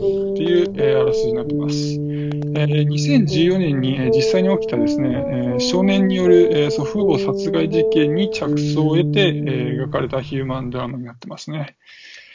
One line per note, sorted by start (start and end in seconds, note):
0.00 0.73 G3
0.77 1.43 A3
1.43 3.26 D3
3.28 4.01 F#3
4.03 4.74 A3
4.74 5.11 D4
5.13 5.48 C#4
5.48 6.22 B3
6.23 6.96 A3
6.97 7.70 G3
7.70 8.41 A3
8.41 9.87 D3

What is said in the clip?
っていう、えーあらすじになっています。2014年に、実際に起きたですね、少年による、祖父母殺害事件に着想を得て、描かれたヒューマンドラマになってますね。